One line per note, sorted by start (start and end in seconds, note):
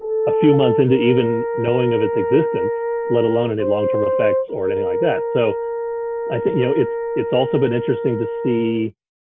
0.00 0.87 A4
0.87 3.56 A#4
3.58 4.48 C5
4.48 8.90 A#4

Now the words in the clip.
a few months into even knowing of its existence let alone any long-term effects or anything like that. So i think you know it's it's also been interesting to see